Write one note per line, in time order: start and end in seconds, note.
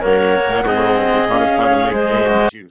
0.00 0.64 A#3
0.00 0.62 A#4
0.00 0.64 C#5
0.00 1.28 F#5
0.65 1.28 C4
0.65 2.23 G#4
0.65 1.58 D#5
1.28 1.91 C#4
1.28 1.91 F5
1.62 1.92 C#5
1.92 2.49 G#3
1.92 2.49 C5
1.92 2.49 D#5
2.23 2.49 F#4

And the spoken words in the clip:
They had a little. They taught us how to make jam too.